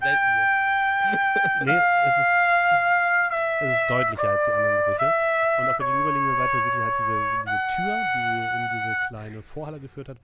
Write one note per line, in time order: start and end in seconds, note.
0.00 1.66 G5
1.66 3.30 F5
3.30 4.13 E5
4.17 4.98 D5
4.98 5.79 E5
5.79 7.46 C#5
7.46 9.12 F#5